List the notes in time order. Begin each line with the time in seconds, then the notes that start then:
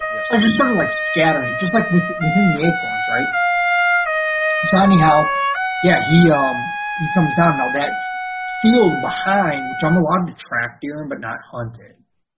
0.00 D#5
2.20 F5
2.61 F#5
3.33 F5
4.06 D#5
4.83 C#5
5.54 F#5
6.32 G#5
7.80 F#5